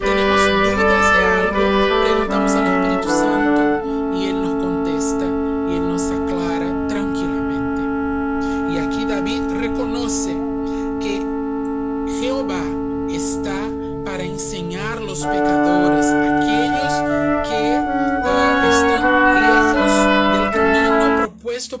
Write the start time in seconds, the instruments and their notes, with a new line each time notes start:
0.00 bassoon G3, clarinet G4, oboe B4, flute D5
0.76 clarinet A4, oboe A4
1.13 bassoon F#3
1.49 bassoon G3, clarinet G4, oboe B4
1.88 bassoon A3
2.26 bassoon G3, clarinet C#4, oboe A4, flute E5
2.64 bassoon F#3
3.02 bassoon E3, clarinet D4, flute F#5
3.42 bassoon D3
3.76 bassoon A3, clarinet C#4, flute E5
15.18 bassoon D3, clarinet D4, flute F#5
16.70 bassoon D4
17.08 flute E5
17.48 flute F#5
17.84 bassoon C#4
18.20 bassoon B3, clarinet C#4, oboe C#5
18.60 bassoon A#3
18.96 bassoon B3, clarinet D4, oboe F#4
19.37 bassoon A3
19.74 bassoon G3, oboe B4, flute E5
20.52 bassoon A3, clarinet C#4, oboe A4
20.89 oboe E4